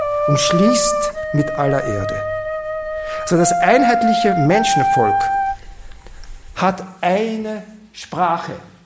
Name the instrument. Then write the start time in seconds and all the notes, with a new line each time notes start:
flute
0.00 D5
1.12 D#5
3.35 F5
4.46 G5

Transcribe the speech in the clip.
und schließt mit aller Erde. Also das einheitliche Menschenvolk hat eine Sprache,